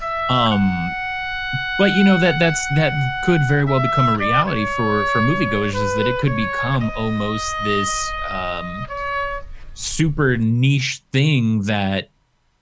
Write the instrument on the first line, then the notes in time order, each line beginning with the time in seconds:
oboe
0.00 E5
0.50 F#5
3.66 E5
4.19 D5
4.46 C#5
5.73 B4
6.25 C#5
6.79 D#5
8.88 C#5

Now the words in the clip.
Um, but you know that that's that could very well become a reality for for moviegoers is that it could become almost this um super niche thing that